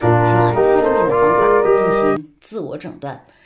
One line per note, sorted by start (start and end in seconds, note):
0.00 0.53 A#2
0.00 0.55 D4
0.00 0.54 F4
0.00 0.80 A#4
0.53 1.35 A#3
0.53 1.09 D#4
0.53 0.80 G4
0.80 1.07 A4
0.80 1.09 C5
1.08 1.64 F4
1.08 2.16 A#4
1.08 1.62 D5
1.36 1.63 G#3
1.62 2.16 G3
1.62 2.16 G4
1.62 2.16 D#5